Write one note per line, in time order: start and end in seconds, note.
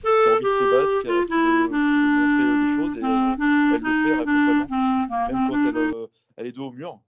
0.03 0.41 A4
0.41 1.05 G4
1.06 1.27 F4
1.28 1.69 E4
1.69 2.96 D4
3.00 3.37 C4
3.37 3.79 D4
3.81 4.23 D#4
4.23 4.65 D4
4.68 5.08 C4
5.08 5.29 A#3
5.30 5.50 C4
5.50 5.71 D4
5.71 5.92 D#4